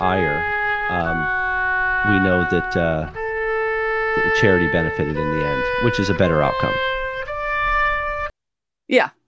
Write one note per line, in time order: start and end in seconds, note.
0.00 1.03 G#4
1.03 3.10 F#4
3.14 5.14 A4
5.14 6.18 B4
6.22 7.25 C5
7.26 8.29 D5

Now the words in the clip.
ire, um, we know that uh, the charity benefited in the end, which is a better outcome. Yeah,